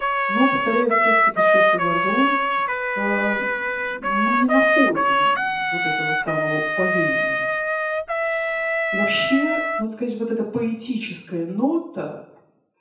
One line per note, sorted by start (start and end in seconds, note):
0.00 0.88 C#5
0.89 1.34 E5
1.36 1.78 D#5
1.78 2.67 C#5
2.67 4.02 B4
4.02 4.47 C#5
4.48 4.93 D#5
4.95 5.35 C#5
5.35 6.25 F#5
6.26 8.05 D#5
8.08 9.85 E5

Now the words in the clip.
но, повторяю, в тексте «Путешествия в Арзаум» э, мы не находим вот этого самого упоения. И вообще, надо сказать, вот эта поэтическая нота